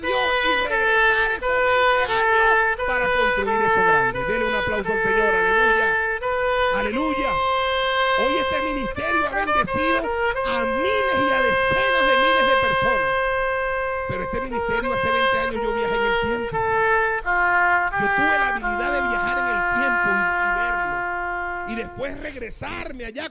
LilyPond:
\new Staff \with { instrumentName = "oboe" } { \time 4/4 \tempo 4 = 87 b'4 a'4 b'4 a'4 | b'4 a'4 b'4 a'4~ | a'4 b'4 c''2~ | c''4 d''8 g'16 d''16 c''8 ais'8 c''4~ |
c''1~ | c''4 ais'8 c''4 ais'4. | a'4 f'4 g'4 f'4~ | f'1 | }